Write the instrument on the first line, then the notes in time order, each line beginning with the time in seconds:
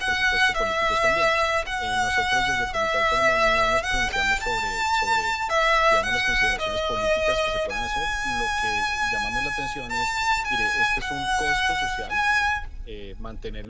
violin
0.00 F#5
0.54 E5
1.66 F#5
2.73 E5
3.82 F#5
4.12 G5
4.40 A5
5.49 E5
6.03 F#5
6.58 D#5
7.69 G#5
9.89 A5
10.44 G#5
11.01 F#5
12.09 G#5